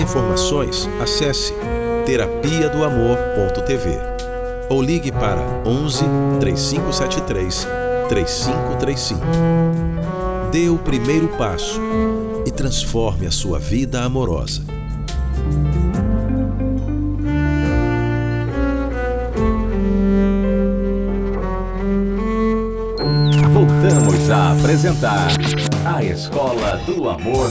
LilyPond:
\new Staff \with { instrumentName = "double bass" } { \time 4/4 \tempo 4 = 73 fis4 gis4 ais4 b4~ | b2~ b16 b,4 cis8.~ | cis16 fis4 b4 b,4 e8.~ | e16 fis4 gis4 a4 d8.~ |
d1~ | d4 d'4. cis'8 b8 a8 | g2 fis8 g8 a4 | d1 | }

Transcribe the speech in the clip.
informações, acesse terapia do amor.tv ou ligue para 11 3573 3535. Dê o primeiro passo e transforme a sua vida amorosa. Voltamos a apresentar A Escola do Amor